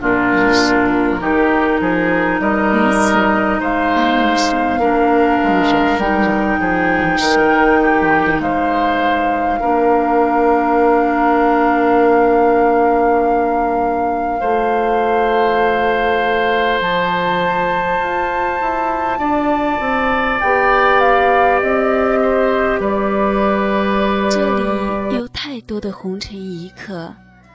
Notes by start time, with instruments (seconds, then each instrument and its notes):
0.00 bassoon A#2, clarinet D4, oboe F4, flute A#4
1.19 bassoon D#3, clarinet D#4, oboe G4
1.80 bassoon F3, oboe G#4
2.40 bassoon G3, oboe A#4, flute D#5
3.60 bassoon G#3, oboe C5, flute F5
4.78 bassoon A#3, clarinet D4, oboe A#4
5.43 bassoon G#3
5.98 bassoon G3, clarinet D#4, flute G5
6.59 bassoon F3, oboe G#4
7.19 bassoon D#3, oboe A#4
7.81 oboe G4
8.39 bassoon G#3, oboe C5, flute F5
9.60 bassoon A#3, clarinet D4, oboe A#4
14.39 bassoon A3, clarinet F4, oboe C5
16.80 bassoon F3, flute A5
17.98 bassoon F4
18.61 bassoon E4
19.18 bassoon D4, oboe D5
19.79 bassoon C4
20.40 bassoon B3, clarinet G4, flute G5
20.99 flute F5
21.59 bassoon C4, flute D#5
22.21 oboe C5
22.79 bassoon G3, oboe B4, flute D5